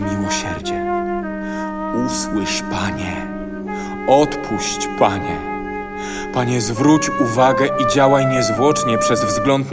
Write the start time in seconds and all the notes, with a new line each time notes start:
0.00 D#4
0.63 F4
1.22 D#4
3.66 G#4
6.74 C#5
7.36 C5
7.64 D5
7.97 E5
8.56 D5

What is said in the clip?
miłosierdzie. Usłysz, Panie, odpuść, Panie. Panie, zwróć uwagę i działaj niezwłocznie przez wzgląd